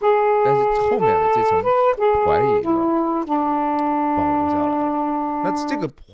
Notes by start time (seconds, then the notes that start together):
0.01 G#4
0.98 A4
1.62 B4
1.97 G#4
2.61 E4
3.25 D4